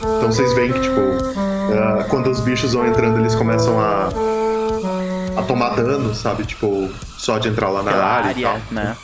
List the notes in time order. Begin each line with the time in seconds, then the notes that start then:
0.00 A3
0.34 B3
0.67 C4
1.34 G3
2.07 G#3
2.77 A3
3.42 E3
4.13 A3
4.81 F#3
5.50 G#3